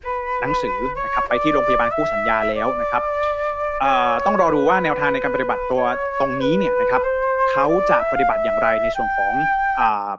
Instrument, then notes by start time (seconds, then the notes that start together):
flute
0.03 B4
0.95 C#5
1.29 D5
1.90 E5
2.54 D5
3.83 C#5
4.46 B4
5.76 C#5
6.39 B4
7.03 C5
7.67 D5
7.99 E5
8.15 F5
8.30 E5
8.94 G5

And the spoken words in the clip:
หนังสือนะครับ ไปที่โรงพยาบาลคู่สัญญาแล้วนะครับต้องรอดูว่าแนวทางในการปฏิบัติตัวตรงนี้เนี่ยนะครับเขาจะปฏิบัติอย่างไรในส่วนของอ